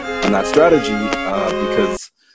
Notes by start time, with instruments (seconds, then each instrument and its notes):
0.00 cello C4, viola G#4, violin G#4 F5
0.37 violin D#5
0.69 cello C#4, violin F5
0.99 violin C#5
1.32 cello G#3, viola F#4, violin C5 D#5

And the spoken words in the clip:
on that strategy uh, because